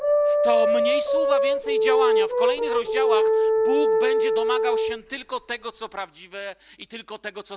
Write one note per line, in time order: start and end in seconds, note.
0.00 1.06 D5
1.06 1.60 C#5
1.64 2.29 A4
2.29 2.56 B4
2.57 2.84 A#4
2.85 5.01 A4